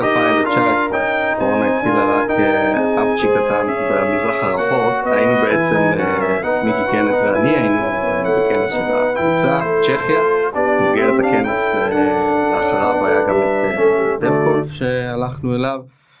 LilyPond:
<<
  \new Staff \with { instrumentName = "trumpet" } { \time 4/4 \tempo 4 = 131 dis''4 f''4 g''4 gis''4~ | gis''4 g''4 gis''2 | e''2 fis''4 dis''4 | gis''4 fis''8 e''8 fis''2 |
gis''2 fis''2 | g''4 c''2 d''4 | e''8 f''8 g''4 fis''2~ | fis''4 e''2 d''4 | }
  \new Staff \with { instrumentName = "horn" } { \time 4/4 ais'2. c''4 | ais'2 gis'4 c''4 | cis''2. b'4~ | b'4 ais'4 b'2~ |
b'4 cis''2 b'4~ | b'4 a'2 g'4~ | g'4 a'2. | b'2 a'8 g'8 fis'4 | }
  \new Staff \with { instrumentName = "trombone" } { \time 4/4 g'4 f'4 dis'2 | f'4 dis'2 gis'4~ | gis'2 fis'2 | e'8 dis'8 cis'4 dis'8 e'8 fis'8 dis'8 |
e'2. dis'4 | e'2 f'4 d'4 | c'8 d'8 e'4 d'2~ | d'2 cis'4 a4 | }
  \new Staff \with { instrumentName = "tuba" } { \time 4/4 dis'4 d'4 cis'4 c'4 | d'4 dis'4 c'4 gis4 | cis'2 ais4 b4 | e4 fis4 b8 cis'8 dis'8 b8 |
e'8 dis'8 cis'8 b8 a4 b4 | e4 a2 b4 | c'4 cis'4 d'4. cis'8 | b8 a8 g4 a4 d4 | }
>>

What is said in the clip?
2019 קורונה התחילה רק אה, אפצ'י קטן במזרח הרחוק היינו בעצם אה, מיקי קנט ואני היינו בכנס של הקבוצה צ'כיה. במסגרת הכנס לאחריו היה גם את דף קונף שהלכנו אליו.